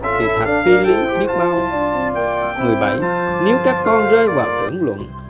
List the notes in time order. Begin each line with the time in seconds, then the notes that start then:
0.00 C#4 F4 A4 E5
0.23 E4
0.44 D4 F5
0.64 A#4 D5
0.84 E4 A4 C5 G5
1.08 G4
1.27 F4 A5
1.50 E4
1.70 D4 D5
1.93 C4
2.14 A#3 G5
2.56 C4 E4 C5
2.99 F3 F4 A5
3.83 A3 F5
4.26 A#3 A#4 D5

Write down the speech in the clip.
thì thật phi lý biết bao. 17 nếu các con rơi vào tưởng luận,